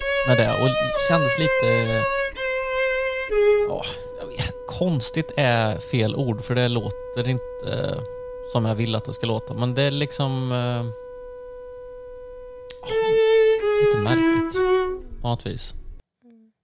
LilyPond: \new Staff \with { instrumentName = "violin" } { \time 4/4 \tempo 4 = 128 cis''4 dis''4 cis''4 c''4 | cis''4 c''2 gis'4 | b'1~ | b'1~ |
b'1~ | b'1~ | b'2.~ b'8 a'8~ | a'4 gis'4 e'4 fis'4 | }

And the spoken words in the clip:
med det och kändes lite... Ja, jag vet, konstigt är fel ord för det låter inte som jag vill att det ska låta. Men det är liksom... eh, ja, lite märkligt på något vis.